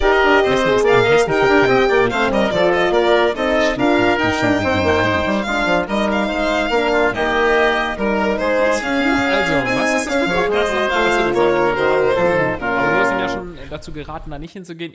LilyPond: <<
  \new Staff \with { instrumentName = "violin" } { \time 4/4 \tempo 4 = 143 dis''2 f''4 g''4~ | g''4 f''8 dis''8 d''8 dis''8 d''4 | dis''4 f''4 g''2~ | g''4 f''4 dis''8 f''4.~ |
f''4 dis''2 ais'4 | c''4 f''2 gis''4 | f''4 dis''4 f''4 cis''4 | c''2 ais'2 | }
  \new Staff \with { instrumentName = "oboe" } { \time 4/4 ais'4 c''4 d''8 dis''8 ais'4 | dis''8 d''8 c''8 ais'8 a'4 ais'4 | a'4 ais'2 c''4~ | c''4 f'4 ais'4 c''4 |
ais'8 f'8 g'2 ais'4 | gis'1~ | gis'8 cis''8 c''2 ais'4~ | ais'4 a'4 f'2 | }
  \new Staff \with { instrumentName = "horn" } { \time 4/4 g'4. gis'4 ais'8 g'4~ | g'4 c'4 f'2 | dis'4 f'4 dis'2~ | dis'4 d'4 dis'2 |
d'4 ais2 dis'4~ | dis'4 cis'2 dis'4 | cis'8 gis'4 fis'8 f'2 | fis'4 f'8 dis'8 cis'2 | }
  \new Staff \with { instrumentName = "bassoon" } { \time 4/4 dis'8 d'8 c'4 ais4 dis'8 d'8 | c'8 ais8 a8 g8 f4 ais4 | c'4 d'4 dis'8 d'8 c'8 ais8 | gis8 g8 gis8 f8 g4 gis4 |
ais4 dis2 g4 | gis4 cis'2 c'4 | cis'8 f8 gis4 a4 ais4 | dis4 f4 ais,2 | }
>>